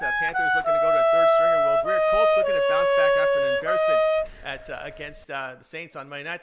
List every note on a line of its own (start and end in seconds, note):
0.00 0.30 G#5
0.33 0.63 F#5
0.64 1.84 E5
1.84 2.43 D#5
2.43 3.63 C#5
3.64 4.24 D#5